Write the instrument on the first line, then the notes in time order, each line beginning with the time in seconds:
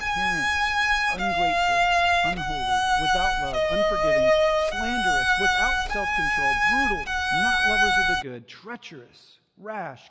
violin
0.00 G#5
1.18 F5
2.36 F#5
3.53 D#5
4.71 F#5
5.89 G#5
7.05 F#5